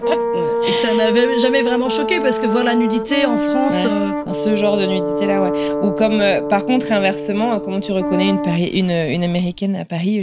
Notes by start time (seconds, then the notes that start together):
0.00 A#3
1.83 A3
3.08 D4
4.25 D3
7.98 D4